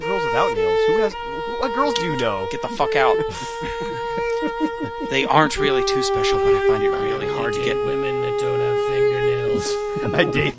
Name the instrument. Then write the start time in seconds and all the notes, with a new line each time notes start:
violin
0.00 A#4
0.55 A4
1.11 A#4
2.78 A4
3.33 A#4
5.55 G4
7.20 G#4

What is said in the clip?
girls without nails? Who has? Who, what girls do you know? Get the fuck out. they aren't really too special, but I find it really hard to get women that don't have fingernails. I date